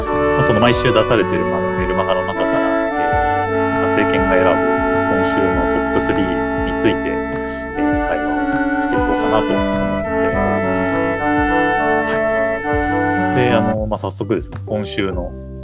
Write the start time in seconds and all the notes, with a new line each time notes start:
0.00 D3 F#4 A4 D5
0.60 B2 B4
1.16 F#3 A4 C#5
2.32 C#4 E4 E5
2.89 D4 F#5
3.45 A3 C#4 E5
7.71 D4 F#5
8.35 C#4
8.90 B3 B4
9.16 A3
9.46 G3 E5
10.03 A3 C#4 A4
10.30 G3 B3
10.60 F#3 C#4
10.90 E3
11.17 D3 D4 F#5
11.47 E3
11.74 D3 A3
12.00 E5
12.31 C#3
12.61 D3 D4 F#5
12.88 E3
13.15 F#3
13.47 G3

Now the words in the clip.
まあ、その毎週出されているメルマガの中から、えー、火星研が選ぶ今週のトップ3について、えー対話をしていこうかなと思っております。はい。で、あの、まあ、早速ですね、今週の